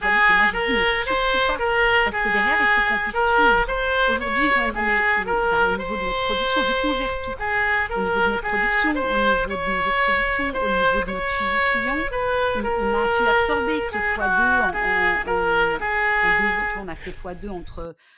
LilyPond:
\new Staff \with { instrumentName = "oboe" } { \time 4/4 \tempo 4 = 114 gis'4 ais'4 c''4 ais'4 | gis'2 ais'4 c''4 | cis''4 gis'4 ais'4 c''4~ | c''2 gis'4 ais'4 |
gis'4 c''4 cis''2 | c''4 cis''2 b'4 | ais'2~ ais'8 gis'8 fis'4 | gis'4 ais'4 gis'2 | }